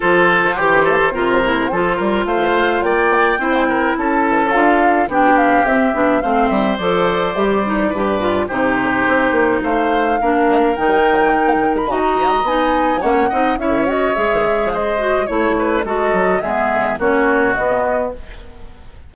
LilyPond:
<<
  \new Staff \with { instrumentName = "flute" } { \time 4/4 \tempo 4 = 106 c''1 | f''4 g''2 a''4 | f''4 g''8 f''8 e''4 f''8 e''8 | d''2. c''4~ |
c''4 f''2 g''4~ | g''8. b''16 ais''4 gis''4 fis''4 | e''8 dis''8 e''4 dis''4 cis''4 | dis''4 e''4 cis''4 dis''4 | }
  \new Staff \with { instrumentName = "oboe" } { \time 4/4 a'4 g'8 a'8 ais'4 a'8 ais'8 | c''4 d''4 c''8 ais'8 a'4~ | a'4 g'2 c''4~ | c''2 b'4 g'4~ |
g'4 c''4 ais'2~ | ais'4 dis''2 cis''8 dis''8 | cis''2 c''4 cis''8 b'8 | a'4 gis'4 fis'2 | }
  \new Staff \with { instrumentName = "clarinet" } { \time 4/4 f'4 g'4 f'8 e'8 f'4~ | f'2 e'2 | f'4 d'4 c'8 d'8 c'4 | a'4 g'8 dis'8 g'8 f'8 dis'4~ |
dis'2 d'4 dis'4~ | dis'4 fis'4 dis'4 cis'8 dis'8 | e'8 fis'8 gis'4. fis'8 e'4 | fis'4 b4 cis'4 b4 | }
  \new Staff \with { instrumentName = "bassoon" } { \time 4/4 f4 e4 c4 f8 g8 | a4 ais4 c'4 cis'4 | d'4 b4 c'8 b8 a8 g8 | f4 g4 g,4 c4 |
c'8 ais8 a4 ais4 dis4~ | dis4 dis'4 b4 ais8 c'8 | cis'4 gis2 a4 | gis8 fis8 gis4 ais4 b4 | }
>>